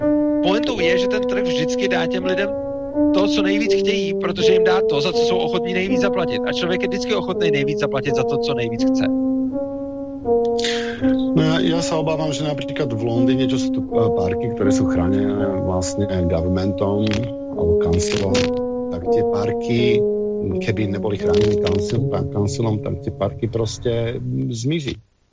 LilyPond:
\new Staff \with { instrumentName = "tuba" } { \time 4/4 \tempo 4 = 82 d'4 b2 cis'4 | d'4 g4 a4 ais4 | b2 gis4 ais4 | c'4 cis'4 ais4 c'4 |
cis'2 c'4 ais4 | c'4 cis'2. | gis4 b4 ais4 gis4 | fis4 gis4 cis2 | }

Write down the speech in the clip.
pointou je, že ten trh vždycky dá těm lidem to, co nejvíc chtějí, protože jim dá to, za co jsou ochotní nejvíc zaplatit. A člověk je vždycky ochotný nejvíc zaplatit za to, co nejvíc chce. No ja, ja sa obávam, že napríklad v Londýne, čo sú tu eh, parky, ktoré sú chránené vlastne governmentom alebo kancelom, tak tie parky keby neboli chránené kancelom, tak tie parky prostě zmizí.